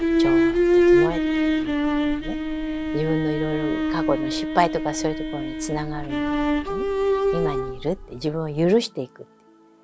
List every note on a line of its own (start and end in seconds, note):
0.00 0.53 E4
0.53 1.09 F4
1.09 1.64 D#4
1.66 2.21 D4
2.21 6.09 D#4
6.09 6.64 D4
6.65 7.76 G4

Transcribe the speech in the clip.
調和を整えっていうことでね自分のいろいろ過去の失敗とかそういうところにつながるんじゃなくてね今にいるって自分を許していくって